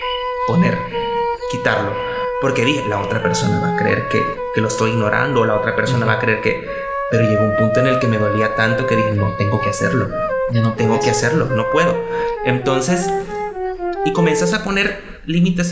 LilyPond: \new Staff \with { instrumentName = "flute" } { \time 4/4 \tempo 4 = 131 b'2 ais'4 b'4~ | b'2. a'8 gis'8~ | gis'8 cis''4 b'2~ b'8~ | b'2~ b'8 cis''4 dis''8~ |
dis''4. cis''4. c''4 | cis''2 dis''8 c''8 cis''8 gis'8~ | gis'8 ais'8 c''4 ais'4 gis'8 fis'8 | f'8 g'8 gis'8 fis'8 f'8 g'8 a'4 | }